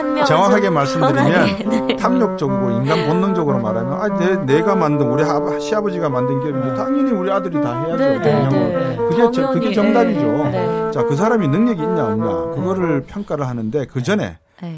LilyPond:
\new Staff \with { instrumentName = "bassoon" } { \time 4/4 \tempo 4 = 148 c'4 b4 c'4 g4 | c4 fis4 g4 a4~ | a8 g8 fis4 g4 a4 | d2. b4 |
c'2~ c'8 d'8 e'8 c'8 | f'8 e'8 d'8 c'8 ais4 c'4 | cis'4 d'4 a4 ais8 a8 | gis4 a4 e4 fis8 e8 | }